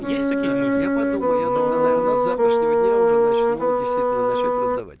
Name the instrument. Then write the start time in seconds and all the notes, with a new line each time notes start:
bassoon
0.00 C#4
1.19 B3
2.37 A#3
3.58 B3